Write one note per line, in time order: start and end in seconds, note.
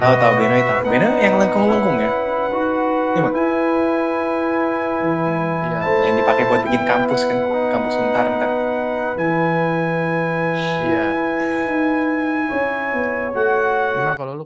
0.00 0.80 B2
0.00 0.84 F#4
0.00 5.82 B4
0.00 0.40 D#5
0.40 0.81 E5
0.80 1.63 B3
0.80 1.67 D#4
0.80 3.34 F#5
1.67 2.52 C#4
1.67 2.50 E4
2.52 3.34 D#4
2.52 3.33 F#4
3.33 7.49 E4
3.33 5.00 E4
3.33 5.81 G#5
5.00 5.83 E3
5.81 6.67 A3
5.81 6.66 C5
5.81 6.64 A5
6.65 9.16 B3
6.65 12.48 B4
6.65 7.07 G5
7.09 9.17 F#5
7.52 9.16 D#4
9.16 10.82 E3
9.16 13.33 E4
9.16 13.34 G#5
10.84 11.65 E4
11.65 12.49 D#4
12.48 12.93 C#4
12.48 14.15 C#5
12.93 13.34 B3
13.34 14.17 A3
13.34 14.17 F#4
13.34 14.17 F#5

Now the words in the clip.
tahu tahu Benoy tahu Benoy yang lengkung-lengkung ya iya bukan Hmm, Iya, agak yang dipakai buat bikin kampus kan kampus untar ntar Iya. Gimana kalau lu?